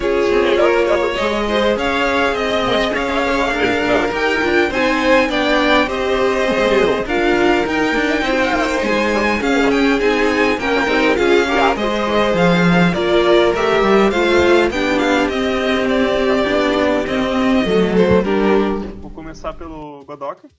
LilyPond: <<
  \new Staff \with { instrumentName = "violin" } { \time 4/4 \tempo 4 = 102 cis''2 dis''4 f''4 | dis''4 f''2 g''4 | gis''4 g''4 dis''2 | f''4 g''2 gis''4 |
f''8 g''8 gis''4 g''4 f''4 | dis''4 f''4 d''4 e''4 | f''4 g''8 f''8 dis''4 d''4~ | d''4 dis''4. c''8 ais'4 | }
  \new Staff \with { instrumentName = "violin" } { \time 4/4 gis'4 ais'8 cis''4 c''8 cis''4 | dis''4 cis''4 ais'2 | c''4 d''4 c''2 | ais'2 c''2 |
gis'2 ais'4 gis'8 ais'8 | c''2 ais'2 | c''4 g'2.~ | g'2 a'4 g'4 | }
  \new Staff \with { instrumentName = "viola" } { \time 4/4 f'2 gis'2~ | gis'2. g'8 f'8 | dis'4 d'4 g'4 gis'4 | f'4 dis'2. |
cis'4 dis'4 cis'8 dis'8 f'8 g'8 | gis'2 f'4 g'4 | f'4 d'4 c'2 | d'4 c'4 a4 d'4 | }
  \new Staff \with { instrumentName = "cello" } { \time 4/4 cis'8 c'8 ais4 gis4 cis'4 | c'4 cis'4 d'4 dis'8 d'8 | c'4 b4 c'2 | d'4 dis'8 d'8 c'8 ais8 gis4 |
cis'4 c'4 ais8 c'8 cis'4 | gis4 f4 ais4 a8 g8 | a4 b4 c'2 | b4 c'4 fis4 g4 | }
>>